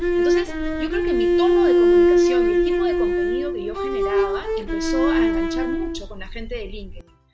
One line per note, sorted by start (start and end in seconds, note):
0.00 0.44 F4
0.47 0.90 D#4
0.90 3.74 F4
3.74 4.41 G4
4.43 4.65 A4
4.67 6.00 E4